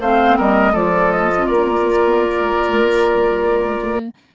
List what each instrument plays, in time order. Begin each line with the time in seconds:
0.00 bassoon A3, clarinet C4, oboe C5, flute F5
0.37 bassoon G3, oboe A#4, flute D#5
0.72 bassoon F3, clarinet F4, oboe A4, flute D5
1.11 flute D#5
1.46 bassoon A#3, oboe A#4, flute D5